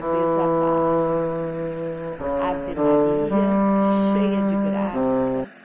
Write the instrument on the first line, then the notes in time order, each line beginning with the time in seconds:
bassoon
0.00 E3
2.18 C#3
2.74 D3
3.29 G3
4.91 C3